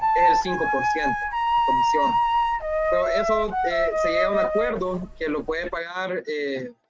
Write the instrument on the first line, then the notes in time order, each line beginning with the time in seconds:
flute
0.00 A5
0.44 G#5
1.31 A#5
2.60 D#5
3.02 E5
3.50 F#5
3.70 E5
3.90 D#5